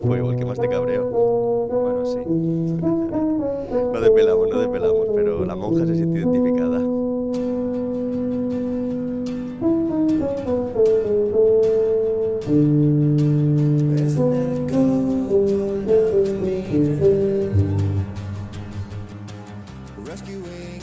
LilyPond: \new Staff \with { instrumentName = "tuba" } { \time 4/4 \tempo 4 = 106 b,4 b4 ais4 b4 | e4 e'8 dis'8 cis'8 b8 a4 | b8 a8 gis8 fis8 e4 b4~ | b1~ |
b4 e'8 dis'8 cis'8 b8 a8 gis8 | a2 d2~ | d4 b4 c'4 g4 | a8 g8 fis8 d8 g4 g,4 | }